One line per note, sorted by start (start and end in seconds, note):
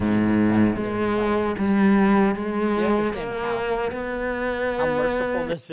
0.00 0.76 G#2
0.76 1.55 G#3
1.58 2.35 G3
2.35 3.13 G#3
3.13 3.91 A#3
3.91 5.49 B3